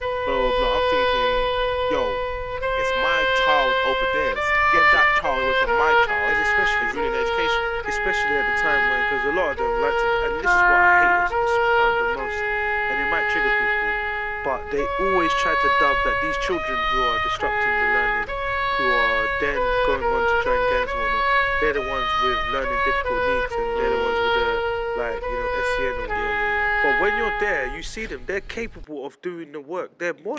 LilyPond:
\new Staff \with { instrumentName = "oboe" } { \time 4/4 \tempo 4 = 69 b'2. c''4~ | c''4 d''4 c''8 ais'8 gis'4 | ais'4 gis'2 ais'4 | f'4 ais'4 gis'2~ |
gis'4 cis''2 dis''4 | gis'4 cis''4. b'8 ais'8 b'8 | cis''4 dis''4 cis''8 b'8 ais'4~ | ais'4 b'4 gis'2 | }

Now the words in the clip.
blah blah blah. I'm thinking, yo. It's my child over theirs. Get Hundred. that child away from my child. And especially- ruining their education. especially at the time when because a lot of them like to and this is what i hate is, is uh, the most and it might trigger people but they always try to dub that these children who are disrupting the learning who are then going on to join gangs and whatnot they're the ones with learning difficult needs and they're the ones with the like you know SEN and whatnot Mm. Yeah, yeah, yeah. but when you're there you see them they're capable of doing the work they're more